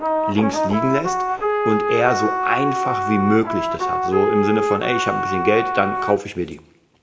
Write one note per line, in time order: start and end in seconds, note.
0.00 0.34 D#4
0.41 0.53 C#4
0.53 0.70 D#4
0.72 1.04 E4
1.04 1.39 F#4
1.41 2.05 G#4
2.05 3.41 F#4
3.45 3.79 E4
3.79 4.12 F#4
4.12 4.80 G#4
4.81 6.17 F#4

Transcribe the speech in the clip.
links liegen lässt und eher so einfach wie möglich das hat. So im Sinne von, ey, ich habe ein bisschen Geld, dann kaufe ich mir die.